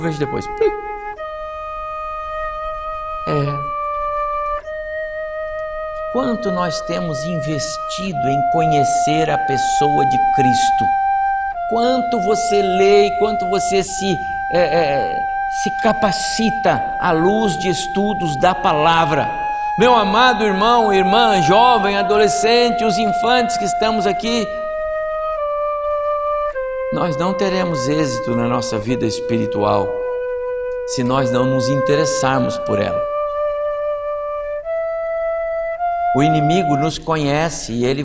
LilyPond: \new Staff \with { instrumentName = "flute" } { \time 4/4 \tempo 4 = 52 gis'4 dis''2 d''4 | dis''2. f''4 | g''2 f''2 | g''1 |
gis''2 g''4 f''4~ | f''4 dis''4 d''4 c''4~ | c''4 b'2 c''4 | d''2 e''4 f''4 | }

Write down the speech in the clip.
vejo depois. É. Quanto nós temos investido em conhecer a pessoa de Cristo? Quanto você lê, quanto você se, é, é, se capacita à luz de estudos da palavra? Meu amado irmão, irmã, jovem, adolescente, os infantes que estamos aqui, nós não teremos êxito na nossa vida espiritual se nós não nos interessarmos por ela. O inimigo nos conhece e ele